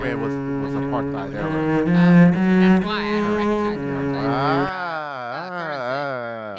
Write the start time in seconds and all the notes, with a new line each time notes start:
0.00 C#3
1.41 D#3
1.86 F3
2.35 F#3
2.83 G#3
3.75 C#3